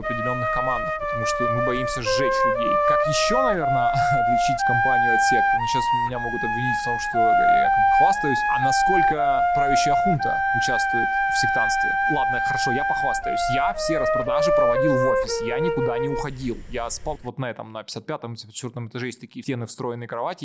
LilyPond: \new Staff \with { instrumentName = "flute" } { \time 4/4 \tempo 4 = 118 dis''2 d''2 | c''4 d''4 dis''4 f''4~ | f''4 g''2 ais''4 | gis''2 f''4 g''4 |
gis''4 g''4 f''2 | g''1~ | g''2 f''4 dis''4 | d''4 c''4 ais'2 | }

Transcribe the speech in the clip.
определенных командах, потому что мы боимся сжечь людей. Как еще, наверное, отличить компанию от секты? Ну, сейчас меня могут обвинить в том, что я как бы хвастаюсь. А насколько правящая хунта участвует в сектанстве? Ладно, хорошо, я похвастаюсь. Я все распродажи проводил в офисе, я никуда не уходил. Я спал вот на этом, на 55-м, 54-м этаже есть такие стены встроенные кровати.